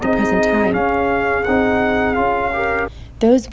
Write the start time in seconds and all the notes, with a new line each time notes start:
0.00 C4 D#4 G#4 D#5
0.71 C#4 F5
1.43 C4 D#4 F#5
2.14 C#4 F4 F5
2.52 G4 A#4